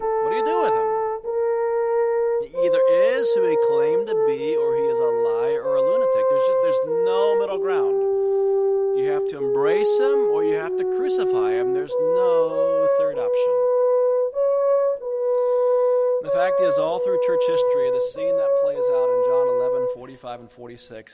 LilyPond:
\new Staff \with { instrumentName = "horn" } { \time 4/4 \tempo 4 = 96 a'2 ais'2 | c''4 ais'4. a'8 ais'4~ | ais'4 c''2 ais'4 | g'2. gis'4~ |
gis'4 fis'2 b'4 | cis''4 b'2 cis''4 | b'2 cis''4 b'4~ | b'4 cis''4 b'2 | }